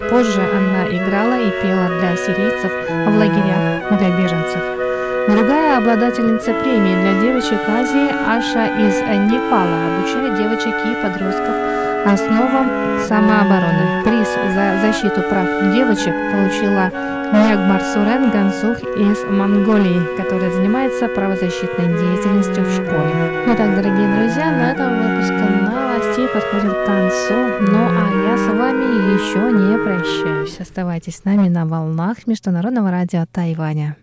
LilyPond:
<<
  \new Staff \with { instrumentName = "trumpet" } { \time 4/4 \tempo 4 = 63 e''2 dis''4 gis''4 | fis''4 dis''4.~ dis''16 e''4 fis''16~ | fis''8. g''2 fis''4 e''16~ | e''4.~ e''16 a''4 gis''4 fis''16~ |
fis''8. gis''4 fis''2 dis''16~ | dis''1 | fis''4 gis''4 fis''4 e''4 | dis''4 cis''4 b'4 ais'4 | }
  \new Staff \with { instrumentName = "clarinet" } { \time 4/4 b'4 cis''4. b'4 cis''8 | dis''4 b'4.~ b'16 a'4~ a'16~ | a'8. b'4 a'2 gis'16~ | gis'8. a'8 b'8 cis''4 d''8 e''8 a'16~ |
a'8. b'4 cis''2 b'16~ | b'1~ | b'2 ais'4 b'8 cis''8 | dis''8 b'4 ais'4 gis'4 g'8 | }
  \new Staff \with { instrumentName = "clarinet" } { \time 4/4 gis'4 fis'2 e'4 | fis'2~ fis'8. e'4 d'16~ | d'4.~ d'16 e'4 d'4 b16~ | b8. cis'4 fis'4. e'8 d'16~ |
d'4.~ d'16 cis'2 fis'16~ | fis'2. gis'4 | fis'4 e'8 dis'8 cis'4 gis'4 | fis'4 gis'8 dis'2~ dis'8 | }
  \new Staff \with { instrumentName = "cello" } { \time 4/4 gis4 ais4 b4 e4 | b2~ b8. cis'4 d'16~ | d'16 cis'8 b4 cis'4 d'4~ d'16~ | d'8. a8 gis8 fis4 b8 cis'8 d'16~ |
d'8. gis4 ais2 b16~ | b2~ b8 ais8 gis8 fis8 | e8 dis8 cis8 e8 fis4 gis8 ais8 | b4 f8 g8 gis4 dis4 | }
>>